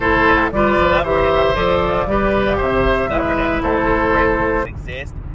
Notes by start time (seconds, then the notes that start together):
0.00 A3 E4 A4 C5
0.52 G3 F4 B4 D5
0.79 F3
1.03 E3 G4 C5 E5
1.54 F3 A4 D5
2.06 G3 G4 B4
2.57 C3 C5 E5
3.09 G#3 E4 B4
3.62 A3 A4 C5